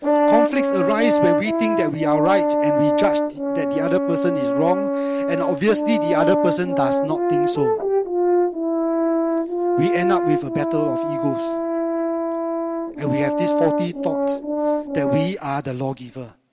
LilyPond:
\new Staff \with { instrumentName = "horn" } { \time 4/4 \tempo 4 = 125 d'4 cis'4 d'4 e'4 | d'2. cis'4~ | cis'2.~ cis'8. d'16~ | d'4.~ d'16 cis'4 f'4 a'16~ |
a'16 g'8 f'4 e'2 f'16~ | f'4.~ f'16 e'2~ e'16~ | e'2. d'4~ | d'4 cis'4 d'4 cis'4 | }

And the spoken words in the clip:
Conflicts arise when we think that we are right and we judge that the other person is wrong, and obviously the other person does not think so. We end up with a battle of egos. And we have this faulty thought that we are the lawgiver